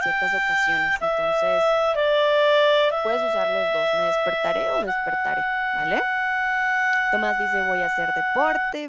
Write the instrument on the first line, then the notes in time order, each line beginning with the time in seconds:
clarinet
0.00 G5
1.00 E5
1.95 D5
2.91 E5
4.86 F#5